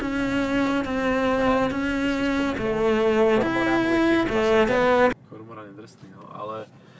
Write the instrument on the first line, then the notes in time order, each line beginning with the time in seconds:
cello
0.00 C#4
0.85 C4
1.70 C#4
2.58 A3
3.41 E4
4.29 A3
4.68 B3